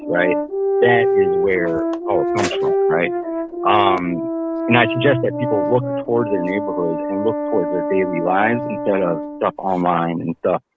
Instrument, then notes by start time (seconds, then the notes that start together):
horn
0.00 D4
0.48 G4
1.51 E4
2.00 F4
2.50 G4
3.02 F4
3.23 E4
3.51 F4
4.03 E4
5.28 D4
5.78 C#4
6.04 D4